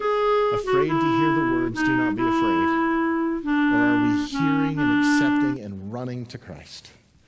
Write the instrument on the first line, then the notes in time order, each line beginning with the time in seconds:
clarinet
0.00 G#4
0.64 F#4
0.86 E4
1.73 D#4
2.15 E4
3.42 D4
4.30 C#4
4.73 D4